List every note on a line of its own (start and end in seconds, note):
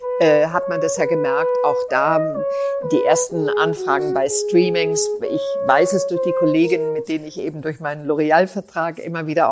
0.00 0.47 B4
0.50 0.96 C#5
0.96 1.89 B4
1.89 2.35 D#5
2.35 2.82 C#5
2.82 3.29 B4
3.29 3.76 G#4
3.76 4.23 F#4
4.26 5.21 G#4
5.22 6.13 C#5
6.13 6.60 C5
6.61 7.08 A#4